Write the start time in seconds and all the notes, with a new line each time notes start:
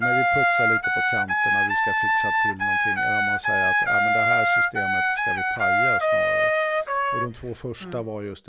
0.00 F5
0.82 F#5
1.28 G#5
1.69 A5
2.58 G#5
2.96 F#5
3.43 G#5
3.86 F5
4.74 F#5
5.16 G#5
5.37 F#5
5.59 F5
6.00 D#5
6.87 C#5